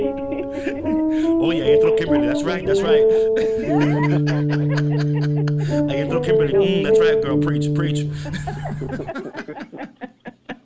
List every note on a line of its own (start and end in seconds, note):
0.00 0.81 C#4
0.83 1.22 D#4
1.22 1.62 E4
1.64 2.04 A3
2.06 2.44 D4
2.44 2.64 F#3
2.65 2.85 G3
2.85 3.65 A3
3.65 5.67 D3
5.70 5.88 D4
5.88 6.08 C#4
6.09 6.26 B3
6.26 6.46 A3
6.50 6.85 G3
6.85 7.26 A3
7.26 8.06 D3